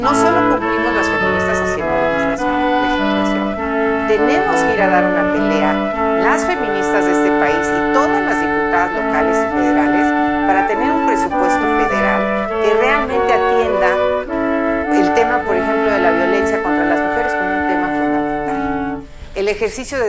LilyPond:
<<
  \new Staff \with { instrumentName = "flute" } { \time 4/4 \tempo 4 = 101 a'8 b'8 cis''4 dis''4 e''4 | fis''4 e''2 fis''4 | d''4 e''2 fis''4~ | fis''2. e''4 |
fis''4. g''8 a''4 g''8 fis''8 | e''2 fis''4 d''4 | e''4 fis''4 e''2 | fis''1 | }
  \new Staff \with { instrumentName = "oboe" } { \time 4/4 e'4 a'2 gis'4 | b'2 a'2~ | a'4 b'4 a'2~ | a'1~ |
a'2. d''4~ | d''4 cis''8 d''8 cis''4 b'4 | a'1~ | a'1 | }
  \new Staff \with { instrumentName = "clarinet" } { \time 4/4 cis'8 d'8 e'4 fis'4 b8 cis'8 | d'2 cis'4 d'8 cis'8 | d'2 cis'4 d'4~ | d'2. cis'4 |
d'2 e'4 d'4 | b'4 a'4 fis'2 | e'4 d'4 cis'2 | d'2. cis'4 | }
  \new Staff \with { instrumentName = "bassoon" } { \time 4/4 a,4 a8 gis8 fis4 e4 | b4 g4 a4 d8 e8 | fis4 g4 a4 d4~ | d2. a4 |
d'2 cis'4 b8 a8 | g4 a4 ais4 b4 | cis'4 d'4 a2 | d'2 d2 | }
>>